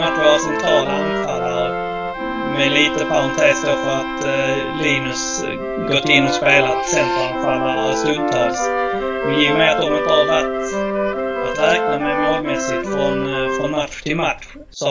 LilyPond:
<<
  \new Staff \with { instrumentName = "flute" } { \time 4/4 \tempo 4 = 140 c''2 e''4 f''4~ | f''4 g''2.~ | g''1~ | g''4 e''4 f''4 g''4 |
a''4 g''2 f''4~ | f''4 e''4 f''4 d''4 | e''4 d''4 e''4 f''4 | g''4 e''4 d''4 c''4 | }
  \new Staff \with { instrumentName = "oboe" } { \time 4/4 g'4 a'4 ais'4 c''4~ | c''1~ | c''1~ | c''2~ c''8 b'8 c''4~ |
c''2~ c''8 b'8 a'4 | d''4 c''2 d''4~ | d''8 c''4 b'8 c''2 | d''4 c''4 b'4 c''4 | }
  \new Staff \with { instrumentName = "clarinet" } { \time 4/4 e'4. f'8 g'4 a'4~ | a'4 e'2.~ | e'1~ | e'4 g'4 f'4 g'4 |
f'4 e'2 f'4 | g'2 a'4 g'4~ | g'2. a'4 | d'4 e'8 f'8 g'2 | }
  \new Staff \with { instrumentName = "bassoon" } { \time 4/4 c'8 b8 a4 g4 f4~ | f4 c'2.~ | c'1~ | c'2 d'4 e'4 |
f'4 c'4 a4 d'8 c'8 | b8. g16 c'8 ais8 a4 b4 | c'4 g4 c'8 b8 a4 | b4 c'4 g4 c4 | }
>>